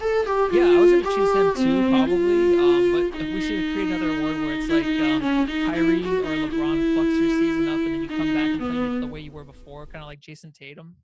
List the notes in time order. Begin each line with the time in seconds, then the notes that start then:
0.00 A4
0.26 G4
0.50 F4
1.04 G4
1.55 C4
2.06 F4
3.13 D#4
4.69 E4
4.81 D#4
5.20 C#4
5.47 D#4
5.74 E4
6.04 F#4
6.23 D#4
6.51 E4
8.09 D#4
8.59 B3